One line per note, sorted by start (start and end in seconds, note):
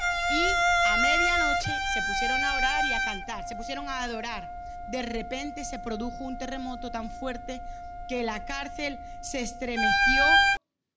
0.00 1.62 F5
1.63 3.23 G5
3.23 9.72 F5
9.76 10.57 G5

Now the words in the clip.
y a medianoche se pusieron a orar y a cantar, se pusieron a adorar de repente se produjo un terremoto tan fuerte que la cárcel se estremeció